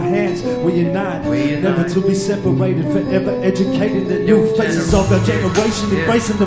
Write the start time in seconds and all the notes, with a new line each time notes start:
0.00 F4
0.43 B3
0.82 C#4
1.23 D4
1.61 F3
2.00 G3
2.43 C3
2.83 D4
3.05 C4
3.24 B3
3.64 C4
4.04 G#3
4.25 A3
4.66 E3
5.04 A2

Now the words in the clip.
hands, we unite. We unite. Never to be separated, forever educating the new New faces of our generation, Yeah. embracing the